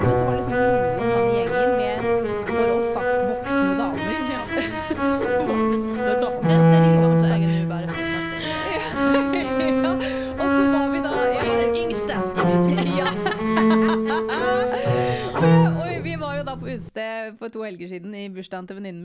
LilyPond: \new Staff \with { instrumentName = "double bass" } { \time 4/4 \tempo 4 = 121 b,4 b4 ais4 b4 | ais8 gis8 ais4 b4 cis'4 | dis'4 e'8 dis'8 cis'8 b8 a4 | b4 e2. |
e'4 dis'4 cis'4 c'4~ | c'4 cis'4. b8 ais4 | gis8 fis8 f4 fis8 gis8 a4~ | a4 b4 b,4 e4 | }